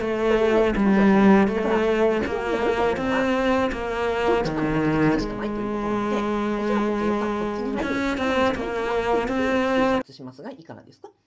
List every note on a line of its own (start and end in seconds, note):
0.00 0.74 A3
0.76 1.47 G3
1.47 2.21 A3
2.26 2.96 A#3
2.96 3.70 C4
3.72 4.44 A#3
4.44 5.18 D#3
5.18 7.78 G#3
7.82 8.17 C#4
8.17 8.54 C4
8.54 9.28 A#3
9.28 10.02 C4